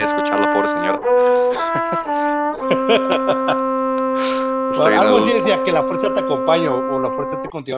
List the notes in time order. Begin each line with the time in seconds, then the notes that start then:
0.00 D4
1.03 B3
1.58 E4
2.05 D4
2.59 C4